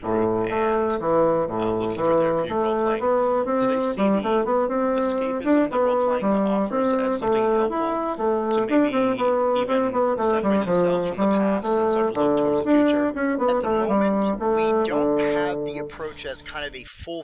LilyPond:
\new Staff \with { instrumentName = "bassoon" } { \time 4/4 \tempo 4 = 121 a,4 a4 e4 a,4 | e4 a4 b4 c'4 | g8 a8 b8 c'4. d'8 b8~ | b8 g4 c'4 a4 e'8~ |
e'8 a4 d'8 c'8 b4 c'8 | b8 a8 g8 f4 g4 a8~ | a8 d4 d'4 cis'8 b8 a8 | g4 a4 d2 | }